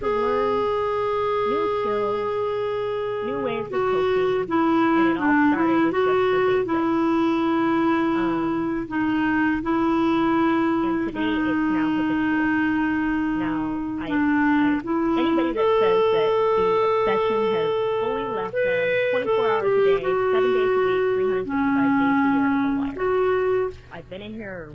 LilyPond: \new Staff \with { instrumentName = "clarinet" } { \time 4/4 \tempo 4 = 81 gis'1~ | gis'4 fis'4 e'4 d'8 e'8 | fis'4 e'2. | dis'4 e'2 dis'4~ |
dis'2. d'4 | e'4 a'2.~ | a'4 b'4 a'8 g'8 fis'4~ | fis'4 cis'2 fis'4 | }